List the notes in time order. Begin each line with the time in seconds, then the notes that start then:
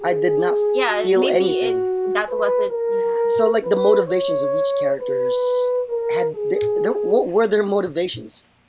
0.00 G#4
0.88 F#4
2.27 B4
2.69 A#4
3.62 B4
4.06 C#5
4.98 B4
5.88 A#4
6.33 G#4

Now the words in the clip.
I did not yeah? feel maybe anything. it's that wasn't yeah. So like the motivations of each characters had they, there, what were their motivations